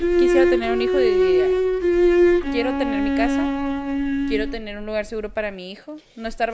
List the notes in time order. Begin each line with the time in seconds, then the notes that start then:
0.00 F4
0.63 F#4
1.81 F4
2.43 C#4